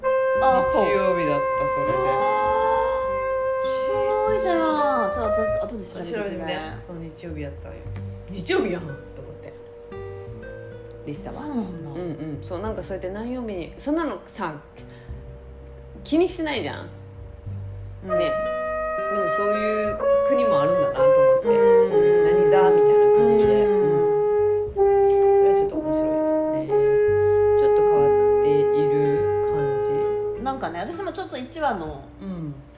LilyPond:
\new Staff \with { instrumentName = "horn" } { \time 4/4 \tempo 4 = 63 c''1~ | c''4 d''8 dis''8 ais'2~ | ais'1~ | ais'1~ |
ais'2. dis''4~ | dis''4 cis''4 c''8 ais'8 gis'4~ | gis'2 g'4 dis'4 | gis'1 | }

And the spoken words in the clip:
日曜日だったそれで。すごいじゃん。ちょっとで調べてみて。そう日曜日やったんよ。日曜日やんと思ってでしたそうわなんだ。うんうん。そうなんかそうやって何曜日にそんなのさ気にしてないじゃん。うん。ね。でもそういう国もあるんだなと思って、うん。うん。何座みたいな感じで、うん。うん。それはちょっと面白いですね。ちょっと変わっている感じ。なんかね私もちょっと1話のうん。